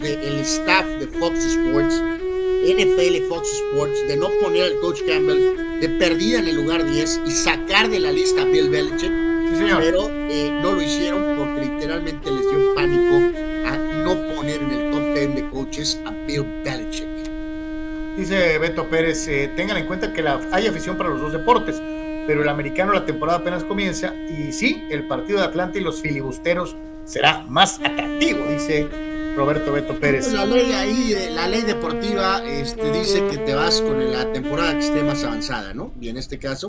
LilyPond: \new Staff \with { instrumentName = "viola" } { \time 4/4 \tempo 4 = 54 dis'4 e'4 fis'4 gis'4~ | gis'8 fis'8 e'2 fis'4 | e'4 d'2 g'8 f'8 | dis'4 d'4 dis'2~ |
dis'1~ | dis'1~ | dis'4 d'4 dis'4 c'4 | ais4. a16 g16 a4 d'4 | }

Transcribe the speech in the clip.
del staff de Fox Sports, NFL Fox Sports, de no poner al coach Campbell de perdida en el lugar 10 y sacar de la lista a Bill Belichick. Sí, señor. Pero no lo hicieron porque literalmente les dio pánico a no poner en el top 10 de coaches a Bill Belichick. Dice Beto Pérez, tengan en cuenta que la, hay afición para los dos deportes pero el americano la temporada apenas comienza y sí, el partido de Atlanta y los filibusteros será más atractivo, dice Roberto Beto Pérez. La ley ahí, la ley deportiva este, dice que te vas con la temporada que esté más avanzada, ¿no? Y en este caso,